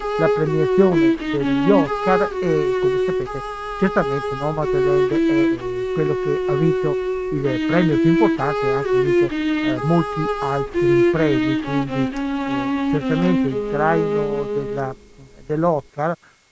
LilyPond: \new Staff \with { instrumentName = "viola" } { \time 4/4 \tempo 4 = 129 gis'4 fis'4 e'8 dis'8 cis'4 | gis'4 fis'2 gis'4~ | gis'2 fis'4 e'4 | fis'1 |
dis'4 e'4 gis'4 fis'8 f'8 | dis'4 gis'2 f'4 | dis'4 cis'8 c'8 cis'2 | c'4 gis2. | }